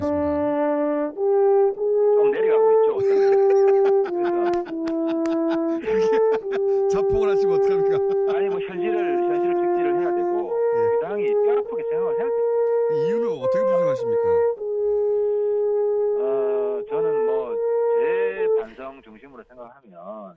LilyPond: \new Staff \with { instrumentName = "horn" } { \time 4/4 \tempo 4 = 103 d'2 g'4 gis'4 | a'4 g'2 f'4 | e'2 a'4 g'4~ | g'2. f'4~ |
f'2 ais'4 gis'4 | ais'2. c''4 | ais'4 gis'2.~ | gis'4 a'4 ais'4. a'8 | }